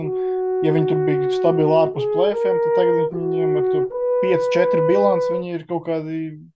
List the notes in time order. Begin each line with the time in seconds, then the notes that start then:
0.00 F#4
1.94 G#4
2.32 A#4
3.11 F#4
3.90 B4